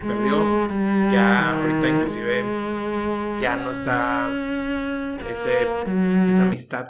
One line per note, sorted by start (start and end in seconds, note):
0.02 0.69 G#3
0.69 1.38 G3
1.38 2.07 D#3
2.07 3.45 G#3
3.45 5.18 C#4
5.21 5.86 A#3
5.86 6.53 F#3